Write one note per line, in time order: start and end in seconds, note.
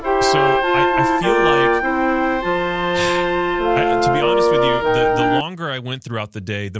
0.00 0.60 E4
0.00 0.62 G4
0.00 1.21 C5
0.00 0.62 G5
0.62 0.91 F4
0.62 1.22 F4
0.62 1.22 A5
0.91 1.21 E4
1.21 1.81 A#3
1.21 1.81 F4
1.21 1.81 D5
1.21 2.41 G5
1.81 2.42 C4
1.81 2.41 E4
1.81 4.22 C5
2.41 3.58 F3
2.41 4.81 F4
2.41 3.61 A5
3.58 4.18 A3
3.58 4.21 F5
4.19 4.79 A#3
4.19 5.41 A#4
4.19 4.81 D5
4.81 5.41 D#3
4.81 5.11 D#4
4.81 5.41 G5
5.12 5.41 D4